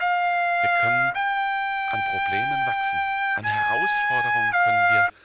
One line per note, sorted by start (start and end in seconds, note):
0.00 1.13 F5
1.14 3.41 G5
3.42 4.52 G#5
4.52 5.08 F5